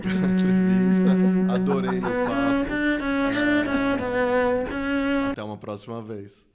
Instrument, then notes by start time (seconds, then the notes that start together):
cello
0.03 F#3
2.03 B3
2.31 C#4
2.68 D4
2.99 C#4
3.33 D4
3.65 C#4
3.98 B3
4.71 C#4